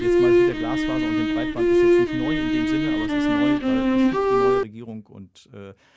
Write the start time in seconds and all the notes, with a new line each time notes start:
0.00 F4
0.52 D#4
1.57 F4
2.07 D#4
3.08 D4
3.61 C4
4.12 G4